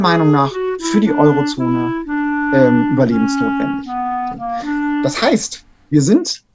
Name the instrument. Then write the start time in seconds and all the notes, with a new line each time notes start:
clarinet
0.00 G#4
0.51 F#4
0.79 E4
1.03 D4
1.56 E4
2.05 D4
3.07 C#4
3.83 B3
4.37 A#3
4.62 D4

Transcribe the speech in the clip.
Meinung nach für die Eurozone ähm, überlebensnotwendig. So. Das heißt, wir sind,